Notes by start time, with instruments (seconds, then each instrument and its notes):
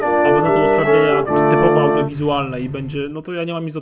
0.00 tuba A#3, trombone D4, horn F4, trumpet D5
0.23 tuba A3
0.44 tuba G3, horn A#4, trumpet E5
0.84 tuba A3, trombone C#4, horn A4
1.08 horn G4
1.25 tuba D3, trombone A3, horn F4, trumpet D5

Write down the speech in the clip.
a będą to usprawnienia typowo audiowizualne i będzie, no to ja nie mam nic do